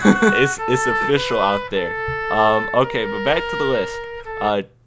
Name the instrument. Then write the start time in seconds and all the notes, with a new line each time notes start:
oboe
0.00 F#4
0.57 A4
1.13 B4
1.74 A4
2.82 A#4
4.25 A4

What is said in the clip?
it's it's official out there. Um, okay, but back to the list. Uh,